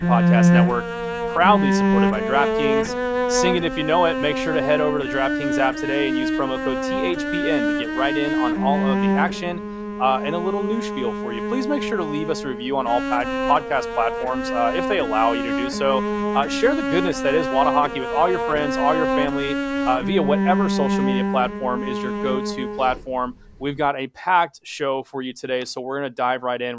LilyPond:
\new Staff \with { instrumentName = "cello" } { \time 4/4 \tempo 4 = 84 f4 ais4 g4 a4 | b4 c'2 d'4 | dis'4 c'4 d'4 dis'4 | g4 gis2.~ |
gis2 cis'8 c'8 ais4 | c'4 cis'4 gis4 cis'4 | c'4 ais4 c'4 cis'4 | g2 gis2 | }